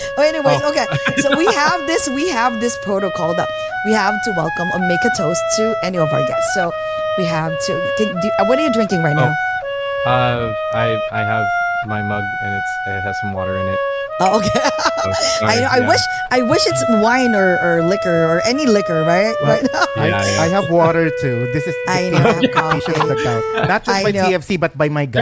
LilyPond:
\new Staff \with { instrumentName = "clarinet" } { \time 4/4 \tempo 4 = 81 cis''1 | dis''4 fis''4 gis''8 fis''8 e''4 | dis''8 e''16 fis''16 dis''4 cis''4 e''4 | fis''4 cis''4 dis''4 f''4 |
fis''2 cis''4 dis''4 | e''4 fis''4 dis''8 e''8 fis''4 | e''4 dis''4 d''8 cis''4. | b'2. a'4 | }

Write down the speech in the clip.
Oh, anyways, okay. So we have this, we have this protocol that we have to welcome or make a toast to any of our guests. So we have to. Can do, what are you drinking right now? Uh, I I have my mug and it's it has some water in it. Oh, okay. So, I know. I yeah. wish. I wish it's wine or, or liquor or any liquor, right? Well, right now. I, Yeah, yeah. I have water too. This is the I know, I have coffee. the gout. Not just I by know. TFC, but by my gout.